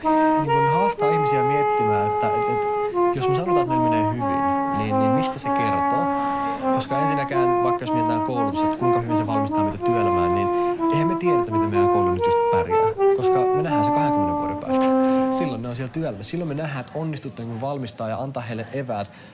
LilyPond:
\new Staff \with { instrumentName = "saxophone" } { \time 4/4 \tempo 4 = 123 dis'4 ais'4 gis'2~ | gis'2 f'8 fis'8 f'8 dis'8~ | dis'8 cis'4. c'4 cis'4~ | cis'4. c'8 cis'4 f'4 |
dis'4 cis'8 dis'8 f'8 dis'8 cis'8 dis'8 | f'2 e'4 f'8 e'8 | f'4 ais'4 a'8 g'8 fis'4 | d'2 c'2 | }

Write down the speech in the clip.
niin kuin haastaa ihmisiä miettimään, että, että, että jos me sanotaan, että meillä menee hyvin, niin, niin mistä se kertoo? Koska ensinnäkään, vaikka jos mietitään koulutusta, että kuinka hyvin se valmistaa meitä työelämään, niin eihän me tiedetä, miten meidän koulu nyt just pärjää. Koska me nähdään se 20 vuoden päästä. Silloin ne on siellä työelämässä. Silloin me nähdään, että onnistutte niin valmistaa ja antaa heille eväät